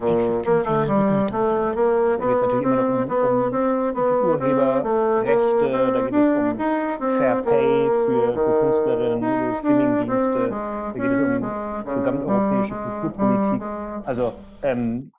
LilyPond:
\new Staff \with { instrumentName = "bassoon" } { \time 4/4 \tempo 4 = 137 ais,4 ais8 a8 g4 a4 | ais4 b4 c'4 b4 | c'4 b4 c'4 a4 | ais4 c'4 d'4 dis'4 |
c'4 ais2 dis4~ | dis4 dis'4 d'4 c'4 | gis4 cis'4 gis4 cis4 | g4 gis4 g4 gis4 | }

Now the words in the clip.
existenzieller Bedeutung sind. Da geht es natürlich immer noch um, um die Urheberrechte, da geht es um Fair Pay für, für Künstlerinnen über die Streamingdienste, da geht es um gesamteuropäische Kulturpolitik. Also ähm,